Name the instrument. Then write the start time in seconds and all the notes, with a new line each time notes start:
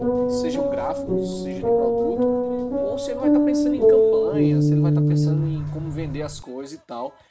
tuba
0.00 B3
0.53 C#4
1.08 F#3
1.62 A#3
2.16 B3
2.71 C#4
3.22 D4
3.80 A3
4.32 D3